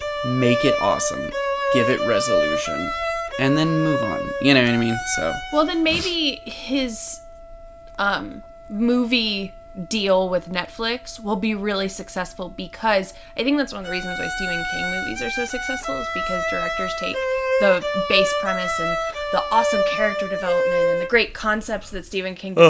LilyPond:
\new Staff \with { instrumentName = "violin" } { \time 4/4 \tempo 4 = 91 d''2 cis''4 d''4 | e''4 cis''2 fis''4~ | fis''4 e''2.~ | e''1~ |
e''1~ | e''4 fis''2 g''8 fis''8 | e''2 c''4 d''4 | e''4 d''2 c''4 | }